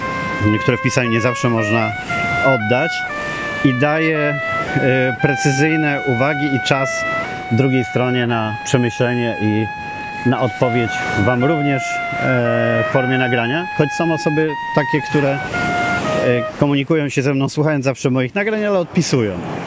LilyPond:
\new Staff \with { instrumentName = "trumpet" } { \time 4/4 \tempo 4 = 116 c''2 cis''4 dis''8 f''16 fis''16 | f''4 fis''4 d''2 | e''4 fis''4 g''4 fis''4~ | fis''4 e''4 fis''2 |
gis''1 | fis''8 f''8 fis''4 f''2 | dis''4 fis''4 gis''2 | ais''4 gis''8 fis''8 f''4 dis''4 | }